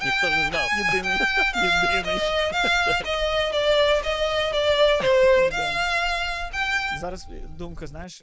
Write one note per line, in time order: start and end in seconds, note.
0.00 0.50 G5
0.52 1.02 G#5
1.02 1.52 G5
1.53 2.03 F5
2.04 2.52 D#5
2.52 3.02 F5
3.04 3.52 D#5
3.52 4.02 D5
4.03 4.52 D#5
4.52 5.01 D5
5.01 5.50 C5
5.50 6.50 F5
6.52 7.02 G5